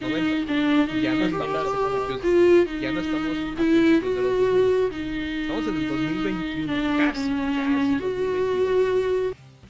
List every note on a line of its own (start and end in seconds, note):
0.01 0.45 D#4
0.48 0.87 D4
0.87 1.31 D#4
1.31 2.20 G4
2.23 2.66 F4
2.66 3.55 D#4
3.58 4.01 E4
4.01 4.90 F#4
4.91 6.67 D#4
6.67 7.12 D4
7.13 7.99 C#4
7.99 9.32 F#4